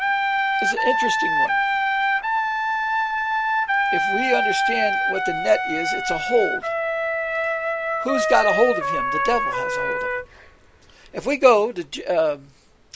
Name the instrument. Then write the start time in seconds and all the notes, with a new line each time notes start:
trumpet
0.00 G5
0.75 A5
1.48 G5
2.22 A5
3.68 G5
5.14 F#5
6.62 E5
8.07 D#5
8.80 C#5
9.52 B4